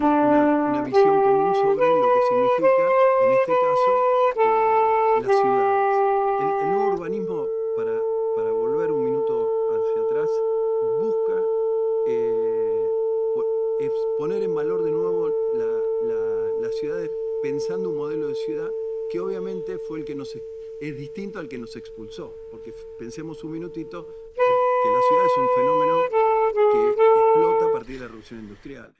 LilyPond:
\new Staff \with { instrumentName = "saxophone" } { \time 4/4 \tempo 4 = 69 d'4 g'4 b'4 c''4 | b'4 a'4 g'2 | a'1~ | a'1~ |
a'1~ | a'1~ | a'1 | b'2 a'8 gis'8 a'4 | }